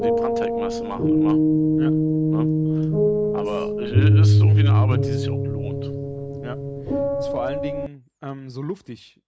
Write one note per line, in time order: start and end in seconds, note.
0.00 0.98 A#3
1.00 2.92 D#3
2.92 3.90 G#3
3.93 4.90 G#2
4.90 6.87 C#3
6.89 7.86 C#4